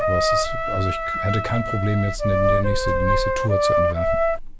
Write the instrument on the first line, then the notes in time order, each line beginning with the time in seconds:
flute
0.00 D#5
0.42 E5
2.19 D5
2.63 C5
3.48 D5
3.93 E5